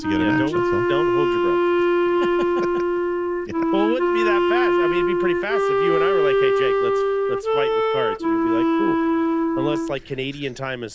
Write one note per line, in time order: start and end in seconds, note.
0.00 0.49 D#4
0.49 3.47 F4
3.49 3.96 E4
3.96 5.45 F4
5.48 7.42 G4
7.42 8.17 A4
8.20 9.93 E4